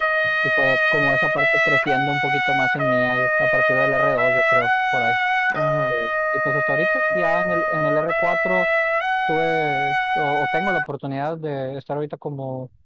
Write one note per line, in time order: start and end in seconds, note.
0.00 1.37 D#5
1.37 1.83 E5
1.86 2.78 F#5
2.79 4.17 D#5
4.17 4.61 E5
4.61 5.53 F#5
5.55 8.08 D#5
8.08 9.00 E5
9.00 10.85 F#5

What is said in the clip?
y fue como esa parte creciendo un poquito más en mí a partir del R2, yo creo, por ahí. Eh, y pues hasta ahorita, ya en el, en el R4 tuve o, tengo la oportunidad de estar ahorita como